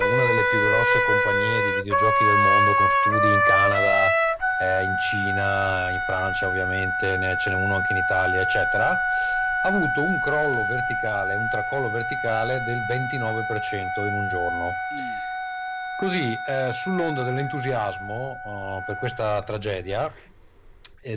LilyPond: \new Staff \with { instrumentName = "trumpet" } { \time 4/4 \tempo 4 = 96 b'2. cis''4~ | cis''4 d''4 e''4 fis''4~ | fis''1~ | fis''1~ |
fis''1~ | fis''1~ | fis''1~ | fis''1 | }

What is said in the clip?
una delle più grosse compagnie di videogiochi del mondo con studi in Canada, eh, in Cina, in Francia ovviamente, ne, ce n'è uno anche in Italia, eccetera, ha avuto un crollo verticale, un tracollo verticale del 29% in un giorno. Mm. Così, eh, sull'onda dell'entusiasmo uh, per questa tragedia, è